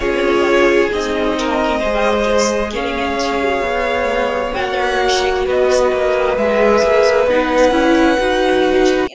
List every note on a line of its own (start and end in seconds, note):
0.00 0.88 C#4
0.00 0.91 F4
0.00 1.37 G#4
0.00 0.90 C#5
0.91 1.84 C4
0.91 1.81 D#4
0.91 2.74 D#5
1.37 1.79 A#4
1.79 2.74 G#3
1.79 4.54 G#4
1.79 2.70 C5
2.73 3.60 C#4
2.73 5.45 C#5
2.73 4.54 F5
3.60 4.51 B3
4.54 5.46 A#3
4.54 6.36 F#4
4.54 5.45 F#5
5.45 5.92 B3
5.45 9.07 B4
5.45 6.37 D#5
5.92 6.37 A#3
6.37 6.82 G#3
6.37 7.27 G#4
6.37 7.28 E5
6.82 7.26 A#3
7.26 7.71 B3
7.26 7.71 D#4
7.26 9.07 F#5
7.71 8.16 C#4
7.71 8.17 E4
8.19 9.07 D#4
8.19 9.07 F#4